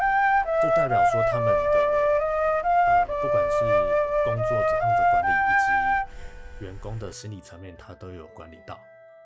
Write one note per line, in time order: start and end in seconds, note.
0.00 0.43 G5
0.44 0.88 E5
0.89 1.10 F5
1.10 1.32 E5
1.32 2.19 D5
2.19 2.62 D#5
2.62 3.06 F5
3.07 4.36 D5
4.36 4.79 D#5
4.79 5.22 F5
5.22 6.09 G5